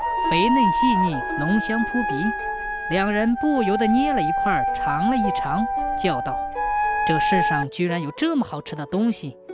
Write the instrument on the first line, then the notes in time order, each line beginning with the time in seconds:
flute
0.00 A#5
1.11 G#5
3.29 G5
6.54 G#5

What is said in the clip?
肥嫩细腻，浓香扑鼻。两人不由得捏了一块尝了一尝，叫道：“这世上居然有这么好吃的东西，